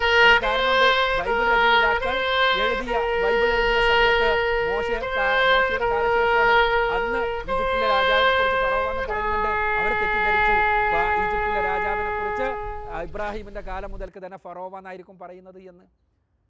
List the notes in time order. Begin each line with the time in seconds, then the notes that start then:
0.00 A#4
0.42 C5
1.25 A#4
2.01 C5
2.86 A#4
5.01 C5
5.79 A#4
7.47 C5
9.08 G#4